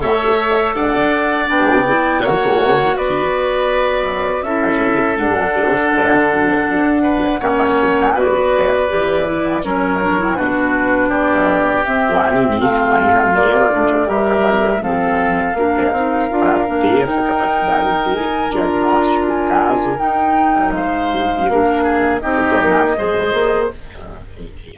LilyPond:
<<
  \new Staff \with { instrumentName = "flute" } { \time 4/4 \tempo 4 = 81 e''4 fis''4 g''4 fis''4 | d''2 e''4 fis''4~ | fis''2. d''4~ | d''4 cis''4 b'4 d''4 |
e''4 f''4 d''4 e''4 | f''2. g''4~ | g''8 gis''8 ais''4 gis''4 g''4 | f''2 dis''2 | }
  \new Staff \with { instrumentName = "oboe" } { \time 4/4 cis''4 d''2 cis''4 | b'2 a'2~ | a'4. b'8 cis''4 b'4~ | b'4 ais'4 fis'4 g'4~ |
g'4 f'2 ais'4 | a'4 ais'2.~ | ais'1 | c''4 ais'8 gis'8 g'4 c''4 | }
  \new Staff \with { instrumentName = "clarinet" } { \time 4/4 a'2 d'8 e'8 fis'4~ | fis'2 e'4 d'4~ | d'2 cis'4 fis'4 | g'8 e'8 cis'8 d'16 e'16 d'2 |
c'2 ais8 d'8 g'4 | c'4 d'8 dis'8 f'8 d'8 dis'4~ | dis'4 f'2 dis'4~ | dis'4 d'4 dis'4 gis'4 | }
  \new Staff \with { instrumentName = "bassoon" } { \time 4/4 a4 d'4 b4 ais4 | b2 cis'4 d'4 | d4 d'4 ais4 b4 | e4 fis4 b,4 b4 |
c'4 a4 ais8 a8 g4 | f4 ais8 c'8 d'8 ais8 dis'4~ | dis'4 d'2 dis'4 | gis4 ais4 c'8 ais8 gis8 ais8 | }
>>